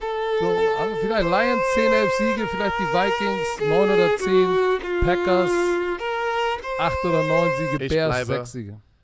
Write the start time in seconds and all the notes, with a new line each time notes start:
0.01 A4
1.20 C5
2.37 A#4
3.59 G#4
4.19 F#4
4.83 F4
5.98 A#4
6.62 C5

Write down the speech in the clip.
So, aber vielleicht Lions 10, 11 Siege, vielleicht die Vikings 9 oder 10, Packers 8 oder 9 Siege, Ich Bears bleibe- 6 Siege.